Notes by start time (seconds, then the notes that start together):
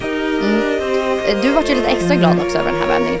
0.00 D#4 G4 A#4 D#5
0.41 D4
0.79 C4 C5
1.20 A#3
1.59 A3 F4
2.00 F3
2.37 A#3 A#4 C#5